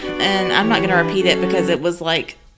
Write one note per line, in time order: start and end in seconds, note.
0.00 0.59 B3
0.00 0.31 D4
0.00 0.60 F#4
0.00 0.58 D5
0.31 0.60 F#4
0.58 1.17 E3
0.58 0.90 E4
0.58 1.19 G4
0.58 0.87 C#5
0.87 1.16 B4
0.93 1.18 D4
1.17 1.75 F#3
1.17 1.76 C#4
1.17 1.76 F#4
1.17 1.76 A4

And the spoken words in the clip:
And i'm not going to repeat it because it was like